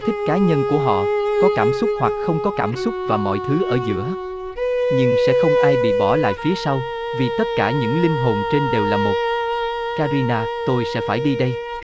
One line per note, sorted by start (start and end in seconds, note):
0.00 2.73 G#4
2.74 4.55 F#4
4.55 6.36 B4
6.36 11.82 A#4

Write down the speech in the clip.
thích cá nhân của họ, có cảm xúc hoặc không có cảm xúc và mọi thứ ở giữa. Nhưng sẽ không ai bị bỏ lại phía sau, vì tất cả những linh hồn trên đều là một. Karina, tôi sẽ phải đi đây.